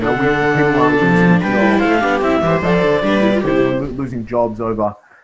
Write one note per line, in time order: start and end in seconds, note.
0.00 1.01 D3
0.00 1.60 D4
0.00 1.40 A4
0.00 0.80 F#5
0.80 1.41 A5
1.01 1.41 F3
1.40 1.83 G3
1.40 1.78 B4
1.40 1.79 G5
1.60 2.00 E4
1.78 2.03 A3
1.78 1.98 C5
1.78 2.19 F5
2.00 2.21 B3
2.00 2.20 D4
2.00 2.40 G4
2.21 2.41 C4
2.21 2.43 E4
2.21 2.61 E5
2.41 2.61 E3
2.41 2.63 G4
2.41 3.03 C5
2.61 2.82 F3
2.61 3.03 A4
2.61 3.42 D5
2.82 3.02 D3
3.02 3.42 G3
3.02 3.21 D4
3.02 3.40 B4
3.21 3.31 E4
3.34 3.44 F4
3.40 3.84 C3
3.40 3.85 E4
3.40 3.80 G4
3.40 3.83 C5